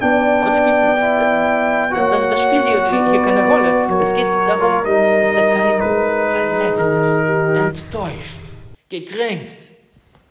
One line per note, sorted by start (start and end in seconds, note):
0.00 1.95 B3
0.00 0.97 D4
0.00 1.95 D5
0.00 1.94 G5
0.97 1.90 E4
1.90 2.91 A#3
1.90 4.56 F#4
1.90 2.92 C#5
1.90 2.91 F#5
2.91 3.87 B3
2.91 3.88 B4
2.91 3.88 D5
3.88 4.84 F#3
3.88 6.30 A#4
3.88 4.84 C#5
4.59 4.83 F4
4.84 5.81 G3
4.84 7.74 D#4
4.84 5.80 D#5
5.80 6.76 G#3
5.80 6.76 B4
6.31 7.25 G#4
6.76 7.73 D#3
6.76 7.75 A#4
7.25 7.74 G4